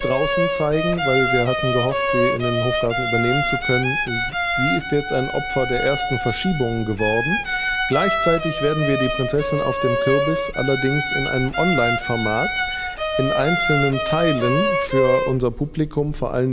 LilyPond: \new Staff \with { instrumentName = "violin" } { \time 4/4 \tempo 4 = 125 cis''4. dis''8 f''4 dis''4 | cis''4 dis''4 f''4. fis''8 | gis''8 fis''8 f''4 fis''2~ | fis''2~ fis''8 gis''4 fis''8~ |
fis''8 e''4 dis''2 cis''8~ | cis''2 fis''2 | f''4 fis''2 dis''4 | f''4 dis''4 cis''4 c''4 | }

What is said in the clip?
draußen zeigen, weil wir hatten gehofft, sie in den Hofgarten übernehmen zu können. Sie ist jetzt ein Opfer der ersten Verschiebungen geworden. Gleichzeitig werden wir die Prinzessin auf dem Kürbis allerdings in einem Online-Format in einzelnen Teilen für unser Publikum, vor allen